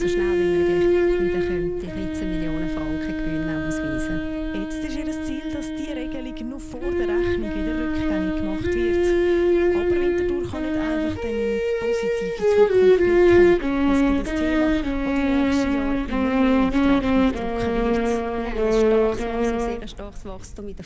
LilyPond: \new Staff \with { instrumentName = "viola" } { \time 4/4 \tempo 4 = 97 f'2. dis'4~ | dis'1~ | dis'2. f'4 | dis'2 f'2~ |
f'4 dis'4 ais'2 | gis'8 fis'8 f'4 cis'4 dis'4 | cis'2 c'4 cis'8 c'8 | ais2 a4 ais4 | }